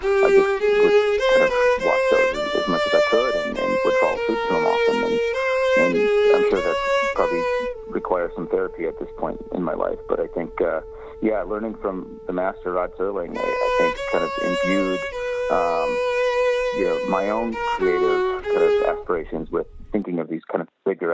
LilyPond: \new Staff \with { instrumentName = "violin" } { \time 4/4 \tempo 4 = 101 g'4 gis'4 c''8 b'8 c''4 | d''2 c''4 ais'4~ | ais'4 c''4 gis'4 cis''4 | b'4 a'2.~ |
a'1~ | a'2~ a'8 b'4 cis''8~ | cis''4. b'2~ b'8~ | b'4. ais'8 fis'4 gis'4 | }